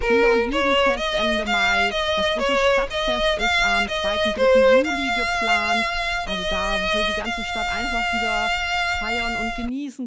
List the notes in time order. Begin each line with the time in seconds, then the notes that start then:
0.01 A#4
0.52 C#5
0.96 D#5
1.46 F5
1.90 D#5
2.38 C#5
2.90 D#5
3.38 F5
3.88 D#5
4.37 C5
4.83 F5
6.26 D#5
7.24 F5